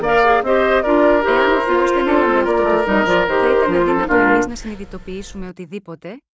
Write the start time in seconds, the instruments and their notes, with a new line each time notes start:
0.00 bassoon A#3, clarinet A#4, oboe D5, flute F5
0.23 clarinet G#4
0.42 bassoon C4, clarinet G4, oboe C5, flute D#5
0.82 bassoon D4, clarinet F4, oboe A#4, flute D5
1.21 bassoon E4, clarinet G4, flute C5
1.66 clarinet F4, bassoon F4
2.05 bassoon D4, oboe A4
2.27 bassoon C4
2.44 bassoon A#3, oboe A#4, flute D5
2.63 bassoon A3
2.84 bassoon G3, clarinet D#4, flute D#5
3.05 bassoon F3, clarinet F4, flute D5
3.27 bassoon D#3, clarinet G4, flute C5
3.67 bassoon F3, clarinet F4
3.86 oboe A4
3.98 clarinet D#4
4.07 bassoon A#2, clarinet D4, oboe F4, flute A#4